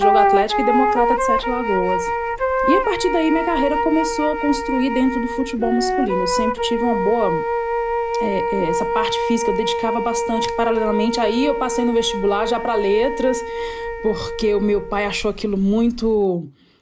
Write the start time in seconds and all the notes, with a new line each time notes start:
0.00 G4
0.48 G#4
0.95 A#4
1.17 C5
1.42 A#4
2.39 C5
2.83 A#4
5.58 F#4
6.08 B4
6.56 A#4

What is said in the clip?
Jogo Atlético e Democrata de Sete Lagoas. E a partir daí minha carreira começou a construir dentro do futebol masculino. Eu sempre tive uma boa é, é, essa parte física eu dedicava bastante paralelamente. Aí eu passei no vestibular já para letras, porque o meu pai achou aquilo muito